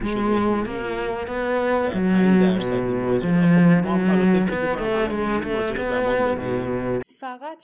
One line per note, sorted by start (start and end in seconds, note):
0.02 0.65 G#3
0.65 1.27 A#3
1.27 1.91 B3
1.93 2.57 F#3
2.58 3.21 B2
3.21 3.83 F3
3.83 4.47 F#3
4.49 4.78 B3
4.78 5.10 A3
5.10 5.42 G#3
5.43 5.74 A3
5.76 6.37 B3
6.37 7.01 B2